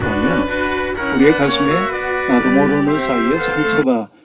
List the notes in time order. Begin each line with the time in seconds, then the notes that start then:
0.00 B3 D4 F#4 B4
0.26 C#4
0.47 D4 F#4 B4
0.96 C#4 E4 A#4 F#5
1.19 B3 D4 B4
1.42 A#3 C#4 C#5
1.67 F#4 E5
1.88 B3 B4 D5
2.42 G3 G4
2.86 C4 C5 E5
3.34 B3 A4 F5
3.63 A3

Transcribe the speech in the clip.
보면 우리의 가슴에 나도 모르는 사이에 상처가